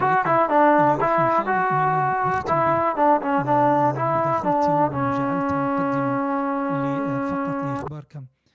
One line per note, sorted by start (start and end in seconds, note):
0.00 0.25 F#4
0.25 0.49 E4
0.49 0.98 D4
1.00 1.46 E4
1.46 2.44 F#4
2.47 2.96 E4
2.96 3.20 D4
3.21 3.45 C#4
3.45 3.94 D4
3.95 4.43 E4
4.43 4.91 D4
4.91 7.86 C#4